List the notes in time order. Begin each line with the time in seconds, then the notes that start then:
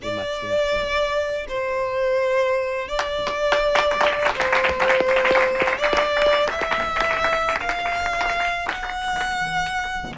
0.02 D5
1.48 C5
2.88 D5
4.35 C5
5.77 D5
6.50 E5
7.60 F5
8.69 F#5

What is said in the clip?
Be matzliach, Joey.